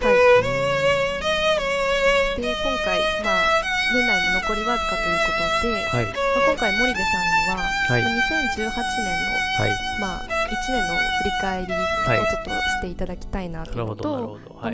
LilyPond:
\new Staff \with { instrumentName = "violin" } { \time 4/4 \tempo 4 = 149 b'4 cis''2 dis''4 | cis''2 dis''2 | e''4 fis''2 e''4~ | e''2.~ e''16 cis''8.~ |
cis''16 fis''4 a''4. g''4~ g''16~ | g''4~ g''16 fis''2~ fis''8.~ | fis''4. e''8 fis''2~ | fis''4 e''2 fis''4 | }